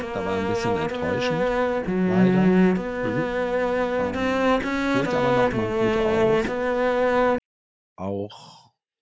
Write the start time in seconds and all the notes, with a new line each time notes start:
0.00 A#3
0.90 B3
1.86 F#3
2.76 B3
4.14 C4
4.63 C#4
5.04 B3
5.51 A3
6.47 B3